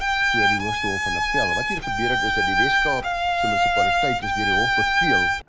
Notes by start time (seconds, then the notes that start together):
0.00 G5
0.59 G#5
1.82 G5
3.03 F5
4.21 G5